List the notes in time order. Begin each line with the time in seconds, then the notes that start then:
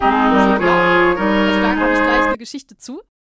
0.00 G#3 C4 D#4 G#4
0.29 G3 A#4
0.58 F3 F4 G#4 C#5
1.15 G3 D#4 A#4
1.75 G#3 G#4 C5